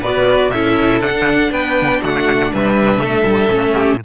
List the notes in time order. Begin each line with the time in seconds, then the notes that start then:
0.00 B3 F#4 B4 D5
0.51 C#4 E4 A4 E5
1.00 D4 F#5
1.51 B3 B4 G5
2.01 A3 F#4 F#5
2.52 G3 B4 E5
2.99 A3 A4
3.25 G3
3.49 A3 C#4
3.74 G4